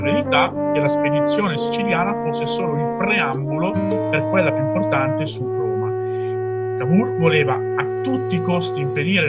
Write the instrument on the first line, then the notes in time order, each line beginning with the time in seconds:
horn
0.00 D4
0.24 C4
0.49 D4
1.43 A#3
3.38 D#4
5.32 F#4